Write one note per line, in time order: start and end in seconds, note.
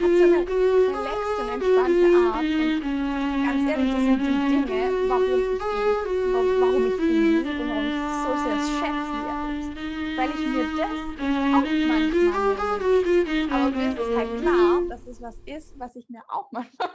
0.00 0.47 F4
0.47 0.93 F#4
0.93 1.60 G#4
1.60 1.84 F#4
1.85 2.31 F4
2.34 2.81 D#4
2.81 3.73 C#4
3.73 4.18 C4
4.18 4.64 C#4
4.68 5.60 F#4
5.60 6.05 G#4
6.05 6.98 F#4
6.98 7.44 E4
7.44 9.76 D4
9.76 11.15 D#4
11.18 11.63 C#4
11.63 12.10 D#4
12.12 12.33 F4
12.33 12.56 G4
12.58 12.80 G#4
12.80 13.03 F#4
13.04 13.26 F4
13.26 13.48 D#4
13.48 13.71 C#4
13.73 13.96 C4
13.97 14.42 A#3
14.42 14.89 F4